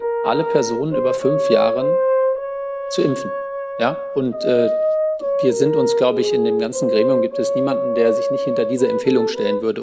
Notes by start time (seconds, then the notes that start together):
0.00 A#4
0.90 C5
1.19 C#5
1.77 C5
2.35 C#5
4.31 D#5
5.20 C#5
5.48 A#4
6.08 G#4
6.71 C5
7.30 C#5
8.77 B4
9.04 A4
9.33 B4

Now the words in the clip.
alle Personen über fünf Jahren zu impfen. Ja, und äh, wir sind uns, glaube ich, in dem ganzen Gremium gibt es niemanden, der sich nicht hinter diese Empfehlung stellen würde.